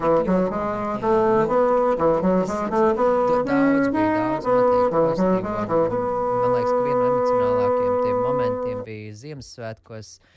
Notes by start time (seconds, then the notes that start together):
0.00 E3
0.26 F#3
0.49 G#3
1.01 A3
1.47 B3
1.97 E3
2.21 F#3
2.47 G#3
2.69 A3
2.96 B3
3.44 C#4
3.92 D#4
4.43 B3
4.90 E3
5.16 F#3
5.42 G#3
5.67 E3
5.88 B3